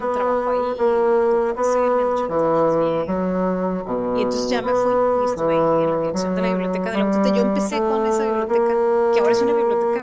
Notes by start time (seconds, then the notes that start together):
0.00 B3
0.77 A#3
1.55 B3
2.28 E3
3.07 F#3
3.85 B2
4.63 B3
5.35 E3
6.13 F#3
6.93 G3
7.70 A3
8.48 A#3